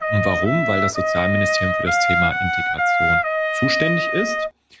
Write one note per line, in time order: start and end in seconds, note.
0.00 0.45 D#5
0.45 0.91 E5
0.94 1.85 D#5
1.85 2.30 F5
2.30 2.76 F#5
2.77 3.23 F5
3.23 4.50 D#5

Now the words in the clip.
Und warum? Weil das Sozialministerium für das Thema Integration zuständig ist.